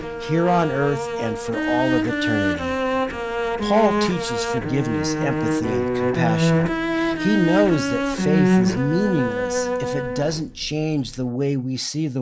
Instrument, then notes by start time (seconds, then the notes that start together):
cello
0.00 A#3
1.53 D#4
2.08 D4
2.58 C4
3.11 A#3
3.59 G#3
4.10 A#3
4.64 D#3
5.63 B2
6.15 E3
6.67 E4
7.16 D#4
7.69 C#4
8.17 F#3
8.75 B3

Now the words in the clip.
here on earth and for all of eternity. Paul teaches forgiveness, empathy, and compassion. He knows that faith is meaningless if it doesn't change the way we see the